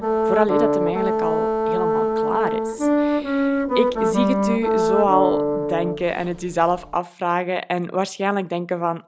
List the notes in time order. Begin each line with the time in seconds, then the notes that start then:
0.00 A3
0.46 D3
0.93 A3
2.78 D4
3.22 C#4
3.67 B3
3.94 A3
4.12 G3
4.61 A3
5.06 D3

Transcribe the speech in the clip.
vooraleer dat hem eigenlijk al helemaal klaar is? Ik zie het u zoal denken en het u zelf afvragen en waarschijnlijk denken van